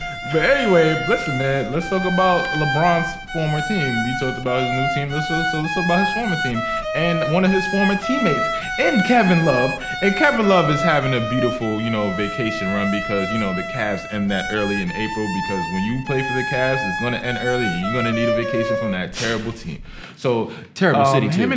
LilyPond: \new Staff \with { instrumentName = "violin" } { \time 4/4 \tempo 4 = 101 f''2. g''4~ | g''4. fis''2 f''8~ | f''8 fis''4 gis''4 fis''8 e''8 dis''8~ | dis''8 gis''4 e''4 fis''4 gis''8~ |
gis''8 fis''4 e''4 dis''4 e''8~ | e''1 | fis''8 gis''8 a''2 gis''4~ | gis''4 fis''4 e''8 d''8 cis''4 | }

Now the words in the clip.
But anyway, listen, man. Let's talk about LeBron's former team. We talked about his new team. Let's so let's talk about his former team and one of his former teammates, and Kevin Love. And Kevin Love is having a beautiful, you know, vacation run because you know the Cavs end that early in April. Because when you play for the Cavs, it's going to end early, and you're going to need a vacation from that terrible team. So Terrible um, city, Him too.